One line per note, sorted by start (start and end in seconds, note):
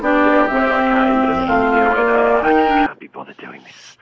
0.00 0.48 B3
0.00 0.48 D4
0.00 1.46 G4
0.00 0.47 D5
0.47 1.92 C4
0.47 1.47 C4
0.47 1.43 E5
1.46 1.95 A3
1.46 2.42 F4
1.46 1.94 F5
1.92 2.40 A#3
1.92 2.42 A#3
1.92 2.42 D5
2.40 2.86 D#3
2.40 2.64 D#4
2.40 2.86 A#4
2.40 2.86 G5
2.66 2.86 D4